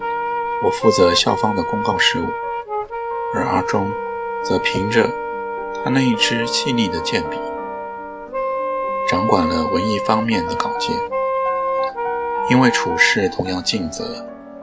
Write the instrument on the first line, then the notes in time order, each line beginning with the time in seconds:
saxophone
0.00 A#4
0.79 C5
1.24 A#4
2.65 G#4
2.89 A#4
8.31 C5
10.29 A#4
11.09 C5
11.94 A#4